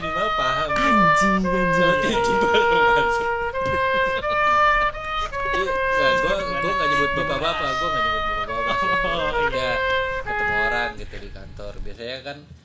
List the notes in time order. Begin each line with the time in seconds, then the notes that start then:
0.00 D#5
0.68 D5
1.43 C5
2.12 A#4
3.53 C5
4.21 D5
4.93 D#5
5.31 C#5
5.65 C5
6.38 C#5
7.42 D#5
8.47 C#5
9.17 C5
9.32 A#4
9.51 C5
10.25 G#4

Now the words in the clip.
minimal paham. anjing anjing Kalau Iya, tiba-tiba lu masuk. Iya, gue gue nggak nyebut bapak-bapak, gue nggak nyebut bapak-bapak sih. Oh, Maksudnya ketemu orang gitu di kantor. Biasanya kan